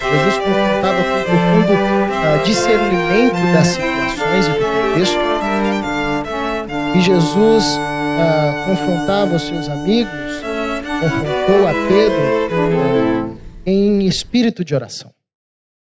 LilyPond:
<<
  \new Staff \with { instrumentName = "violin" } { \time 4/4 \tempo 4 = 144 e''4 d''4 e''4 d''4~ | d''4 e''4 f''4 g''4 | a''4 g''4 f''4 e''4 | d''4 e''8 f''16 g''16 f''4 e''4 |
f''4 fis''2.~ | fis''1~ | fis''4 e''4 fis''4 d''4 | e''8 d''8 c''4 b'8 a'4. | }
  \new Staff \with { instrumentName = "violin" } { \time 4/4 c''4 b'4 c''2 | b'4 c''2 ais'4 | c''2 a'4. g'8 | f'4 ais'4 a'2~ |
a'1~ | a'1~ | a'2. b'4~ | b'4. a'8 gis'4 e'4 | }
  \new Staff \with { instrumentName = "saxophone" } { \time 4/4 g'2. a'4 | g'2 f'2~ | f'4 e'4 d'4 cis'4 | d'2. cis'4 |
d'1~ | d'1~ | d'4 a4 d'8 e'8 fis'4 | e'2 d'8 c'4. | }
  \new Staff \with { instrumentName = "cello" } { \time 4/4 c'4 g4 c'4 f4 | g4 c'8 ais8 a4 ais4 | f4 c'4 d'4 a4 | ais8 a8 g4 d4 a4 |
d1~ | d1 | d'4 cis'4 d'8 cis'8 b8 a8 | gis4 a4 e4 a,4 | }
>>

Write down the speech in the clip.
Jesus confrontava com um profundo uh, discernimento das situações e do contexto. E Jesus uh, confrontava os seus amigos, confrontou a Pedro uh, em espírito de oração.